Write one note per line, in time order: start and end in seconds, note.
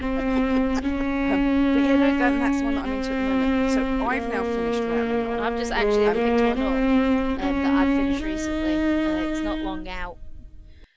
0.00 0.82 C4
0.82 2.84 C#4
2.84 4.07 C4
4.11 5.75 A#3
5.76 6.14 G#3
6.14 6.55 A#3
6.55 7.37 C4
7.41 8.19 C#4
8.19 9.84 D#4